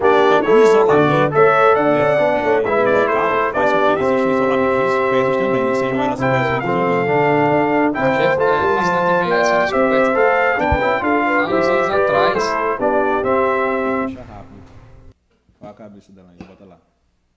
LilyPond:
<<
  \new Staff \with { instrumentName = "trumpet" } { \time 4/4 \tempo 4 = 136 d''4 cis''4 d''4 e''4 | fis''2 e''8 d''8 c''4 | d''4 e''2.~ | e''2 g''4 f''4~ |
f''2 g''4 a''4~ | a''4 g''4 e''4 f''4 | g''4 f''4 e''4 d''4 | c''4 d''4 e''2 | }
  \new Staff \with { instrumentName = "horn" } { \time 4/4 g'4 a'4. b'8 cis''4 | d''4. cis''8 b'4 a'4 | g'1~ | g'2 c''8 ais'8 a'4~ |
a'2 c''4. ais'8 | c''4 d''4 c''2 | b'4 a'8 b'8 c''4 b'4 | a'4 g'2. | }
  \new Staff \with { instrumentName = "trombone" } { \time 4/4 d'4 e'4 fis'4 a'4~ | a'4 d'4 e'2 | d'4 c'2.~ | c'4. d'8 e'4 c'4 |
d'2 e'4 f'4~ | f'2 g'4 a'4 | d'8 e'8 f'4 g'4. f'8 | e'4 d'4 c'2 | }
  \new Staff \with { instrumentName = "tuba" } { \time 4/4 ais4 a4 d4 a4 | d'8 cis'8 b8 a8 gis4 a4 | b4 c'2.~ | c'2 c4 f4 |
d4 d'4 c'8 ais8 a8 g8 | f4 ais4 c'4 a4 | b8 cis'8 d'4 e'8 f'8 g'8 g8 | a4 b4 c'2 | }
>>